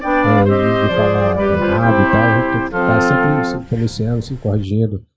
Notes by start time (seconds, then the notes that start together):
0.00 B3 D4 D5 G5
0.23 F5
0.44 C4 G4 C5 D#5
0.88 F3 G#4 D5
1.34 G3 G4 B4
1.58 F4 C5
1.80 C3 E4 G4
2.71 F3 C4 F4 A4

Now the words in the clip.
é, de, de falar errado e tal. A gente está sempre se policiando, se corrigindo,